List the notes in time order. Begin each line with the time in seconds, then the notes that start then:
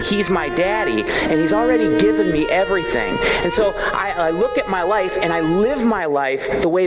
0.00 F4
1.18 D#4
2.37 A#4
3.62 G#4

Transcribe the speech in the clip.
He's my daddy and He's already given me everything. And so I, I look at my life and I live my life the way